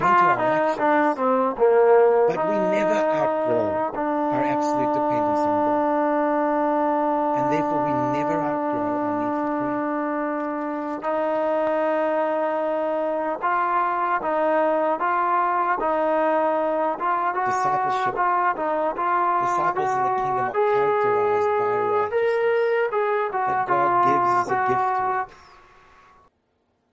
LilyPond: \new Staff \with { instrumentName = "trombone" } { \time 4/4 \tempo 4 = 76 f'8 dis'8 d'8 c'8 ais4 dis'4~ | dis'4 d'2.~ | d'1~ | d'2 dis'2~ |
dis'4 f'4 dis'4 f'4 | dis'4. f'8 fis'4 f'8 dis'8 | f'4 fis'4 gis'2 | ais'4 gis'8 fis'8 f'4 fis'4 | }